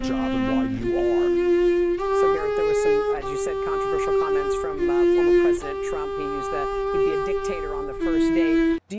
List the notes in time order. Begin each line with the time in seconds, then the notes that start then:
0.00 C4
0.83 F4
1.98 G4
2.37 G#4
3.22 G4
4.77 F4
5.61 G4
8.00 E4